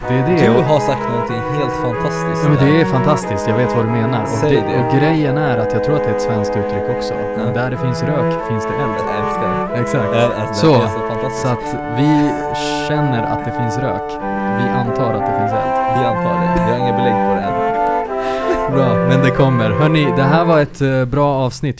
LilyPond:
<<
  \new Staff \with { instrumentName = "flute" } { \time 4/4 \tempo 4 = 93 b'2. cis''4~ | cis''4 b'4 ais'2 | gis'1 | b'4 cis''4 d''4 e''8 d''8 |
cis''2 fis''2~ | fis''2 g''4 e''8 f''8 | g''4 a''4 g''4 f''4 | e''4 d''4 c''2 | }
  \new Staff \with { instrumentName = "flute" } { \time 4/4 fis'4 gis'8 ais'8 b'2 | ais'4 gis'2 g'4 | dis'1 | gis'4 a'2 b'4 |
a'1~ | a'2 b'4 g'4 | c''2 b'4 a'4 | g'8 a'8 b'4 c''8 b'8 a'4 | }
  \new Staff \with { instrumentName = "trombone" } { \time 4/4 dis'4. e'8 fis'4 gis'4 | fis'8 e'8 dis'4 e'4 dis'8. cis'16 | b1 | e'2 fis'4 e'4~ |
e'2 d'2~ | d'2. c'8 d'8 | e'4 f'8 e'8 d'4 c'8 d'8 | e'8 f'8 g'2 f'8 e'8 | }
  \new Staff \with { instrumentName = "cello" } { \time 4/4 b8 ais8 gis4 dis4 e4 | fis4 gis4 cis4 dis4 | gis1 | e4 a4 gis8 fis8 gis4 |
a2 d2~ | d2 g4 c4 | c'4 f4 g4 a8 b8 | c'4 f4 e4 f4 | }
>>